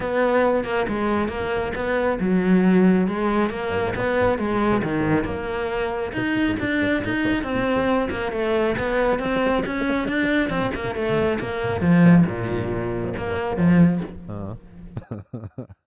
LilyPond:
\new Staff \with { instrumentName = "cello" } { \time 4/4 \tempo 4 = 137 b4. ais8 gis4 ais4 | b4 fis2 gis4 | ais4 b4 gis4 dis4 | ais2 dis'4 d'4 |
dis'4 c'4. ais8 a4 | b4 c'4 cis'4 d'4 | c'8 ais8 a4 ais4 f4 | ais,2 ais4 f4 | }